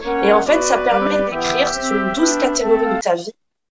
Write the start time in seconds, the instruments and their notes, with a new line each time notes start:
0.00 bassoon A#3, clarinet C#4, oboe C#5, flute F#5
0.45 bassoon B3, clarinet F#4, oboe B4, flute D5
0.91 bassoon G3, clarinet G4
1.29 bassoon E3, clarinet B3, oboe G4, flute E5
1.72 bassoon C4, clarinet C4
2.17 bassoon B3, clarinet D4
2.59 bassoon A3, clarinet C4, oboe A4
2.83 flute F5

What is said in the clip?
Et en fait, ça permet d'écrire selon 12 catégories de ta vie